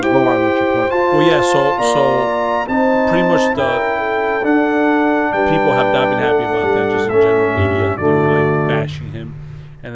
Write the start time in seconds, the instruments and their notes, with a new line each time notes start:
0.00 tuba E4, trombone G4, horn C5, trumpet G5
0.89 trombone F4, tuba F4, trumpet A5
1.78 tuba A#3, horn D5, trumpet A#5
2.68 tuba C4, trombone D#4, horn C5, trumpet A5
3.53 tuba C#4, trombone E4, horn A#4, trumpet G5
3.97 horn A4
4.42 trombone D4, tuba D4, trumpet F#5
5.32 tuba G3, horn B4, trumpet G5
6.17 tuba A3, horn A4, trumpet F#5
6.62 tuba G3
7.08 tuba A3, trombone C#4, trumpet E5
7.54 tuba G2, horn G4
7.96 tuba D3, trombone A3, horn F#4, trumpet D5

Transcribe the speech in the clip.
go on with your point. Well, yeah. So so pretty much the people have not been happy about that. Just in general media, they were like bashing him, and